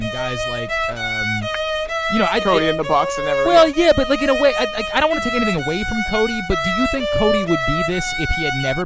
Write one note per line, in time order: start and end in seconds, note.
0.01 0.68 D#5
0.68 0.92 E5
0.96 1.41 F#5
1.41 1.88 D#5
1.88 2.33 E5
2.33 2.80 D#5
2.83 3.73 C#5
3.73 5.10 D#5
5.10 5.57 E5
5.58 6.50 F#5
6.50 6.96 E5
6.99 7.46 D5
7.47 7.91 E5
7.91 8.82 F#5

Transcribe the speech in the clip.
and guys like, um, you know, I. Cody it- in the box and everything. well, yeah, but like in a way, I, like, I don't want to take anything away from Cody, but do you think Cody would be this if he had never